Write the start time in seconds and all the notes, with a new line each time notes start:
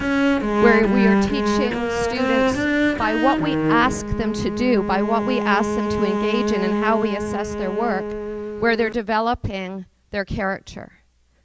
0.00 C#4
0.41 G#3
0.85 G3
1.28 G#3
1.74 A#3
2.16 C4
2.54 D4
2.98 D#4
3.40 D#3
3.84 G#3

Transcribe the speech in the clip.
where we are teaching students by what we ask them to do, by what we ask them to engage in, and how we assess their work, where they're developing their character,